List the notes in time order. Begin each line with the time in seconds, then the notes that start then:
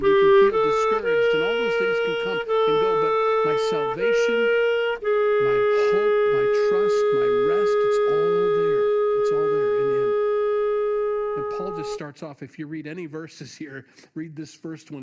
0.01 G4
0.50 A4
1.02 A#4
2.46 A4
3.98 A#4
5.01 G#4